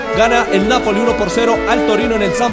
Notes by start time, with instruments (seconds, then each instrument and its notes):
0.00 bassoon A3, horn A4, violin C#5, trumpet E5
0.25 horn G4, violin B4
0.45 bassoon D4, horn F#4, violin A4, trumpet F#5
0.66 bassoon C#4, horn E4
0.87 bassoon B3, horn D4, violin B4
1.29 bassoon C#4, horn E4, trumpet E5
1.48 violin A4
1.68 horn D4, bassoon D4, trumpet F#5
1.93 horn C#4
2.10 bassoon G#3, horn B3, violin B4, trumpet E5
2.34 trumpet D5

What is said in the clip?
gana el Napoli 1 por 0 al Torino en el San